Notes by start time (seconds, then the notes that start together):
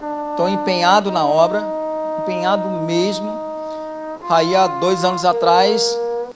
0.00 D4
1.04 D#4
4.21 F4
5.26 A#3